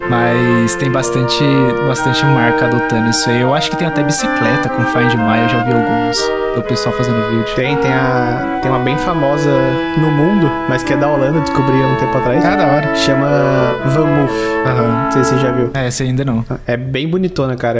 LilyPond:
<<
  \new Staff \with { instrumentName = "flute" } { \time 4/4 \tempo 4 = 122 c''2 d''2 | g''2. f''8 g''8~ | g''2~ g''8 f''4.~ | f''8 dis''2. fis''8~ |
fis''2~ fis''8 gis''4.~ | gis''2. a''4~ | a''4 fis''4 e''4 d''4 | e''4 cis''4 a'2 | }
  \new Staff \with { instrumentName = "oboe" } { \time 4/4 a'2 ais'2~ | ais'1~ | ais'8 d''4 g'4 c''4 ais'8~ | ais'4. b'2 ais'8~ |
ais'8 b'2.~ b'8~ | b'2. cis''4~ | cis''4 a'2 b'4~ | b'8 gis'8 a'4 e'2 | }
  \new Staff \with { instrumentName = "clarinet" } { \time 4/4 f'1 | dis'1~ | dis'8 d'4 dis'2 d'8~ | d'8 g'4 gis'2 cis'8~ |
cis'8 dis'8 e'8 fis'8 dis'8 e'4.~ | e'1~ | e'4 d'4 e'4 fis'4 | e'2 cis'2 | }
  \new Staff \with { instrumentName = "bassoon" } { \time 4/4 f2 ais4 ais,4 | dis2~ dis8 dis'4. | d'8 c'8 b8 c'8 ais8 gis4 ais8~ | ais8 dis4 gis2 ais8~ |
ais16 b8. cis'8 dis'8 b8 e'8 e4~ | e4 e'4 d'4 cis'4 | a4 d'4 cis'4 b8 a8 | gis8 e8 a2. | }
>>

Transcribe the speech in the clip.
Mas tem bastante, bastante marca adotando isso aí. Eu acho que tem até bicicleta com Find My, eu já vi algumas do pessoal fazendo vídeo. Tem, tem a tem uma bem famosa no mundo, mas que é da Holanda, descobri há um tempo atrás. Ah, da hora. Chama VanMoof. Aham. Uhum. Não sei se você já viu. É, essa ainda não. É bem bonitona, cara.